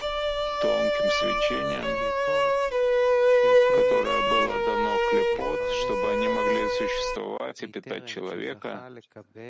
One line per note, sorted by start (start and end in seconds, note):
0.00 1.79 D5
1.82 2.70 C#5
2.70 4.04 B4
4.04 4.48 C#5
4.48 5.37 A#4
5.40 7.16 B4